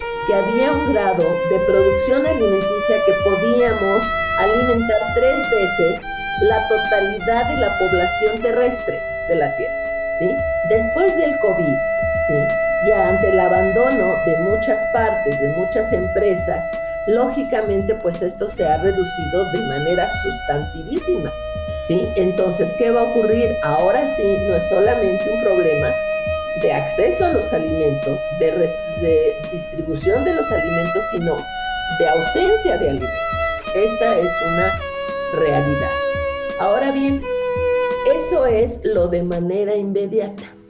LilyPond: \new Staff \with { instrumentName = "violin" } { \time 4/4 \tempo 4 = 50 ais'4 c''4 d''4 e''4 | f''4 g''4 f''4 e''4~ | e''1~ | e''2.~ e''8 fis''8~ |
fis''4. dis''2~ dis''8~ | dis''1~ | dis''4 e''4 fis''4. e''8 | dis''8 e''8 cis''2 b'4 | }